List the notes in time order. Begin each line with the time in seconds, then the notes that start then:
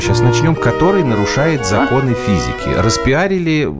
0.00 A#2 D4 F4 A#4
0.54 G3 D#4 A#4 D#5
1.04 G#3 B4 F5
1.54 A#3 C#4 C#5 F#5
2.06 B3 F#4 B4 D#5
2.57 C#4 E4 E5
2.82 A#4